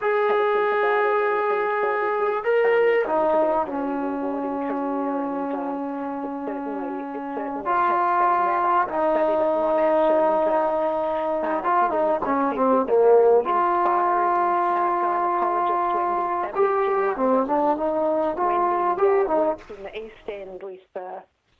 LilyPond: \new Staff \with { instrumentName = "trombone" } { \time 4/4 \tempo 4 = 98 gis'1 | ais'4 dis'4 cis'2~ | cis'1~ | cis'8 f'2 dis'4.~ |
dis'2. f'8 dis'8 | cis'8 c'8 ais4 f'2~ | f'2. g'4 | c'8 d'8 dis'4 f'4 g'8 dis'8 | }